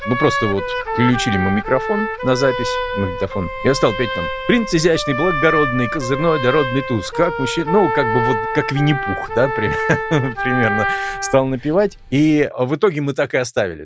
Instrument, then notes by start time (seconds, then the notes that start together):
oboe
0.00 C#5
0.56 B4
0.85 A4
1.12 G4
1.64 A4
2.18 B4
3.29 C5
4.93 D5
6.00 C5
7.12 A#4
7.65 A4
8.74 G4
9.28 A4
10.35 G4